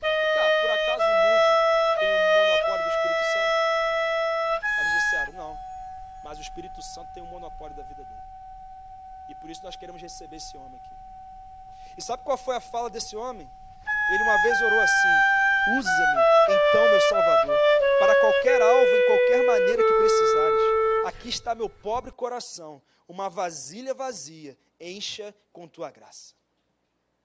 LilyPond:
\new Staff \with { instrumentName = "clarinet" } { \time 4/4 \tempo 4 = 91 dis''4. e''4. dis''4 | e''2. gis''4 | fis''1~ | fis''1~ |
fis''1~ | fis''4 gis''4 g''2 | fis''8 e''8 d''4 e''8 d''8 cis''4 | b'2 a'2 | }